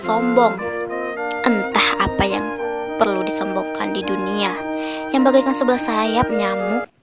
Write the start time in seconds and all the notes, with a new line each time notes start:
0.00 F3 C4 A4 F5
0.57 A#3 F4 D5
0.88 C4 D#5
1.15 D4 A#4 F5
1.43 C4 D#4
1.71 D4 F4 A#5
1.99 C4 D#4
2.29 D4 F4 G#5
2.58 A#3 D4 G5
2.86 D#4
4.01 D4 F4 G#5
4.55 D#4 G5
5.15 D4 F4 A#5
5.73 D#4 G5
6.01 A#4 D#5
6.29 A#3 D5 F5
6.59 G#4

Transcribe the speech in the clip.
sombong, entah apa yang perlu disombongkan di dunia, yang bagaikan sebelah sayap nyamuk